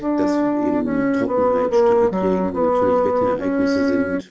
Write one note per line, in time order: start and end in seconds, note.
0.00 0.84 D4
0.84 1.26 C#4
1.27 1.69 B3
1.70 2.10 A#3
2.10 2.52 F#3
2.53 3.37 B3
3.38 4.21 C#4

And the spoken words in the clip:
dass eben Trockenheit, Starkregen natürlich Wetterereignisse sind,